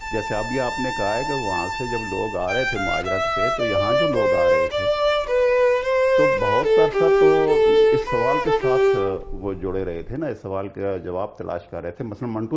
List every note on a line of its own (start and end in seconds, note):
0.00 2.47 A5
2.47 2.75 G5
2.75 3.03 F5
3.05 3.58 E5
3.58 4.13 D5
4.13 4.69 C5
4.70 5.26 D5
5.27 5.83 B4
5.83 6.38 C5
6.38 6.63 B4
6.63 6.91 A4
6.93 7.47 G4
7.47 8.03 A4
8.06 8.45 B4
8.45 8.59 A4
8.61 9.16 G4